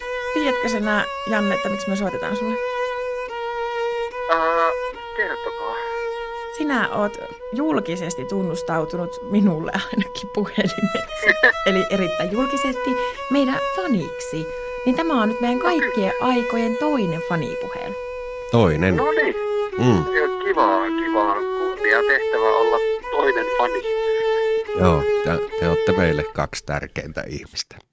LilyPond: \new Staff \with { instrumentName = "violin" } { \time 4/4 \tempo 4 = 73 b'4 cis''4. b'4. | ais'4 b'4 ais'2~ | ais'4 b'2.~ | b'4 e''8 dis''8 e''8 dis''8 cis''8 b'8 |
cis''4 b'2.~ | b'2. a'8 gis'8 | fis'4 e'4 fis'8 gis'8 a'4 | b'4 a'4 gis'4 a'4 | }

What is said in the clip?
tiedätkö sinä, Janne, että miksi me soitetaan sulle? Ää, kertokaa. Sinä oot julkisesti tunnustautunut minulle ainakin puhelimetsi, eli erittäin julkisesti meidän faniksi. Niin tämä on nyt meidän kaikkien aikojen toinen fanipuhelu. Toinen. No niin. Mm, Ja Kivaa, kivaa. Kunnia tehtävä olla toinen fani. joo, te, te olette meille kaksi tärkeintä ihmistä.